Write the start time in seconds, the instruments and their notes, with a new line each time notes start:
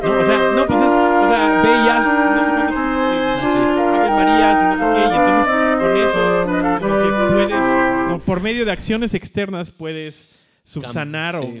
0.00 bassoon C4, clarinet G4, oboe C5, flute D#5
0.67 bassoon D4, clarinet F4, oboe A#4, flute F5
1.35 bassoon D#4, clarinet D#4, flute G5
2.03 bassoon D4
2.69 bassoon C4, oboe C5, flute G#5
3.39 bassoon D4, clarinet F4
3.75 oboe A#4, flute F5
4.07 bassoon D#4, clarinet D#4, flute G5
4.77 bassoon A3, oboe C5, flute F5
5.09 bassoon B3, clarinet D4, oboe D5
5.44 bassoon C4, clarinet D#4, flute D#5
5.78 clarinet G4, oboe C5
6.12 bassoon F3, clarinet G#4, flute D5
6.44 clarinet D4, oboe B4, flute D#5
6.61 oboe A4, flute F5
6.79 bassoon G3, clarinet G4, oboe B4, flute D5
7.16 clarinet F4
7.49 bassoon C3, clarinet E4, oboe G4, flute C5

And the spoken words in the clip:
No, o sea, no, pues es, o sea, ve y haz no sé cuántas eh, Ah, sí. Aves Marías y no sé qué, y entonces con eso, como que puedes, con- por medio de acciones externas, puedes subsanar o- sí.